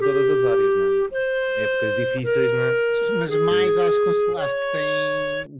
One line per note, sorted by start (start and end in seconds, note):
0.00 1.09 G4
1.10 2.19 C5
2.23 3.28 A#4
3.28 4.36 G#4
4.36 5.45 C#5